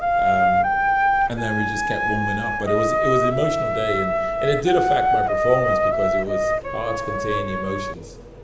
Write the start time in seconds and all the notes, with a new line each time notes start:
0.00 F5
0.63 G5
1.36 G#5
2.65 D#5
3.30 E5
4.64 F#5
5.27 D#5
5.91 E5
6.26 D#5
6.63 C#5